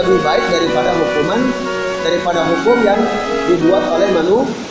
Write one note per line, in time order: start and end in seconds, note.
0.00 0.65 A#3
0.00 2.28 F#4
0.00 0.65 C#5
0.00 0.65 F#5
0.65 1.30 B3
0.65 1.63 B4
0.65 1.30 D5
1.30 2.93 F#3
1.30 2.28 C#5
1.64 1.97 A#4
1.97 2.30 B4
2.30 2.94 C#4
2.30 2.64 C#5
2.30 2.93 F#5
2.65 2.92 A#4
2.92 3.26 G#3
2.92 3.26 B3
2.92 3.57 G#4
2.92 3.59 E5
3.26 3.60 A#3
3.26 3.57 C#4
3.57 4.23 B3
3.57 3.90 D#4
3.57 3.92 F#4
3.57 4.23 D#5
3.90 4.23 E4
3.90 4.23 G#4